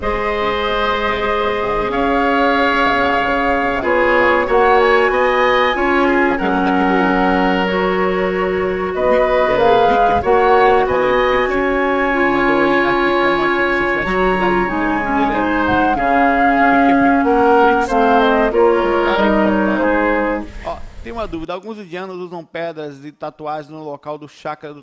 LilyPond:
<<
  \new Staff \with { instrumentName = "flute" } { \time 4/4 \tempo 4 = 94 dis''2. f''4~ | f''2 cis''4 fis''8 gis''8~ | gis''2 fis''2 | cis''2 dis''4 f''4 |
fis''4 gis''2.~ | gis''2 ais''4 gis''4~ | gis''8 fis''8 f''2 fis''4 | f''8 dis''8 cis''4 dis''8 cis''8 c''4 | }
  \new Staff \with { instrumentName = "oboe" } { \time 4/4 c''2. cis''4~ | cis''2 gis'4 cis''4 | dis''4 cis''8 gis'8 ais'2~ | ais'2 b'2 |
cis''4 dis''4 cis''2~ | cis''1 | c''4 gis'2 ais'4 | c''4 ais'2 gis'4 | }
  \new Staff \with { instrumentName = "clarinet" } { \time 4/4 gis'1~ | gis'2 f'4 fis'4~ | fis'4 f'4 cis'2 | fis'2. gis'4 |
fis'2. f'4~ | f'2 fis'8 f'8 dis'8 cis'8 | dis'4 cis'2. | c'4 f'4 dis'2 | }
  \new Staff \with { instrumentName = "bassoon" } { \time 4/4 gis2. cis'4~ | cis'4 cis4 b4 ais4 | b4 cis'4 fis2~ | fis2 b4 ais8 gis8 |
ais4 b4 cis'2~ | cis'2 fis4 gis4~ | gis4 cis4 cis'4 ais4 | a4 ais8 gis8 g4 gis4 | }
>>